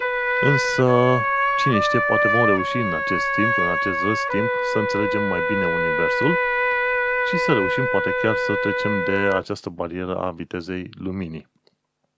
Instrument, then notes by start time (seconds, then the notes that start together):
trumpet
0.00 B4
0.86 C#5
1.72 D5
2.58 C#5
4.29 B4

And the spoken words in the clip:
însă cine știe, poate vom reuși în acest timp, în acest răst timp, să înțelegem mai bine Universul și să reușim poate chiar să trecem de această barieră a vitezei luminii.